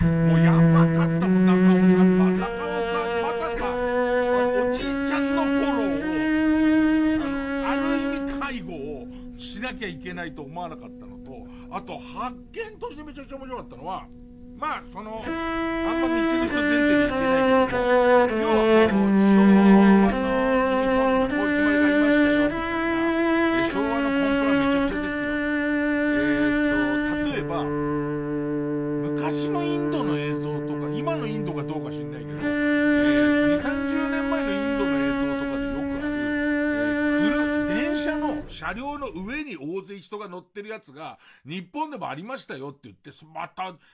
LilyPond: \new Staff \with { instrumentName = "cello" } { \time 4/4 \tempo 4 = 50 e4 fis4 ais4 b4 | cis'4 dis'4 cis'4 b4~ | b1~ | b8. e'4 d'8 c'8 b8 a8 g16~ |
g8. c'4 d'4 e'4 cis'16~ | cis'8. d'2 d4~ d16~ | d2. d'4 | cis'2 d'2 | }